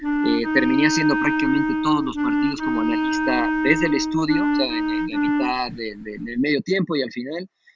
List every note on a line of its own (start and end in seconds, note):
0.00 0.41 D4
0.41 2.11 D#4
2.12 2.54 D4
2.56 4.25 D#4
4.25 4.65 D4
4.65 5.08 D#4
5.09 5.51 D4